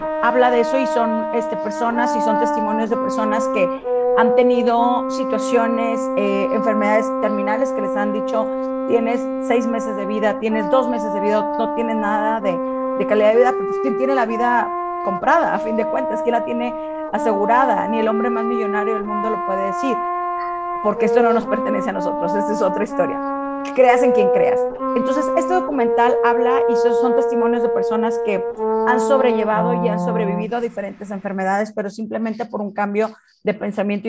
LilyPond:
\new Staff \with { instrumentName = "trombone" } { \time 4/4 \tempo 4 = 63 dis'2 d'4 c'4 | b4 c'2.~ | c'2. d'4~ | d'4 c'4 g'4 f'4 |
dis'2 d'4 g'4 | f'2 ais8 c'8 d'4 | cis'4 b4 c'4 ais4~ | ais2 a4 f4 | }